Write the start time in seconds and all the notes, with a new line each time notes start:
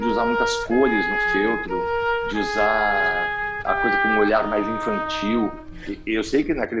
0.00 A#4
0.70 G#4
1.68 A#4
2.34 G#4
3.65 G4
4.33 D#4